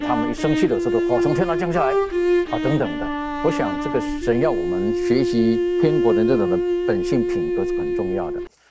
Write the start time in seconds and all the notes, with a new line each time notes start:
0.00 D4
0.38 D#4
0.68 F4
1.74 G4
2.11 F4
2.47 D#4
2.83 D4
4.22 F4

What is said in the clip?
他们一生气的时候，火从天上降下来，好等等的。我想这个神要我们学习天国的这种的。本性品格是很重要的，